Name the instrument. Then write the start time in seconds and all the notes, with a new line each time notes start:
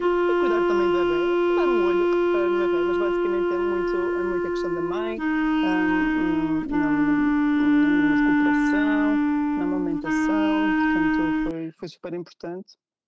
clarinet
0.00 F4
5.17 D#4
6.69 D4
10.02 D#4